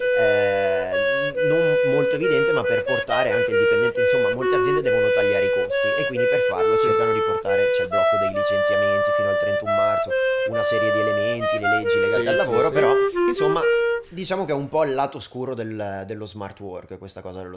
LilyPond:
\new Staff \with { instrumentName = "clarinet" } { \time 4/4 \tempo 4 = 137 b'2 cis''4 b'4~ | b'4 ais'4 b'8 cis''8 dis''8 b'8 | ais'4 b'4 fis'4 b'4~ | b'4 cis''4 b'4 a'4~ |
a'4 b'4 e''4 d''4~ | d''2 e''4 c''4 | d''2 dis''8 f''8 ais'4 | c''8 a'8 g'4 f'8 g'8 ais'4 | }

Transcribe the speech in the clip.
eh, non molto evidente, ma per portare anche il dipendente, insomma, molte aziende devono tagliare i costi e quindi per farlo Sì. cercano di portare, c'è il blocco dei licenziamenti fino al 31 marzo, una serie di elementi, le leggi legate Sì, al sì, lavoro, sì. però insomma... Diciamo che è un po' il lato scuro del- dello smart work, questa cosa dello